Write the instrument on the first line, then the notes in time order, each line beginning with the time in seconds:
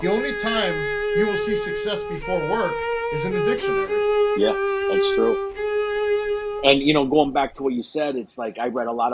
violin
0.00 G#4
2.20 A#4
3.31 G#4
3.61 G4
3.88 G#4
4.41 G4
5.55 G#4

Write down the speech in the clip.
The only time you will see success before work is in the dictionary. Yeah, that's true. And you know, going back to what you said, it's like I read a lot